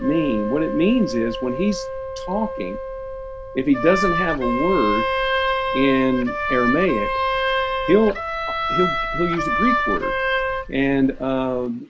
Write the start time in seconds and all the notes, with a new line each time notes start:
0.00 C5
3.73 D5
4.40 C5
6.25 D5
6.87 C5
8.14 E5
9.37 D5
10.01 C5